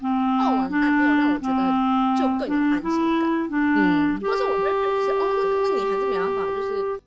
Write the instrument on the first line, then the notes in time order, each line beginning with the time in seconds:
clarinet
0.00 C4
0.69 D4
1.40 C4
2.46 D4
2.81 E4
3.49 D4
4.21 G4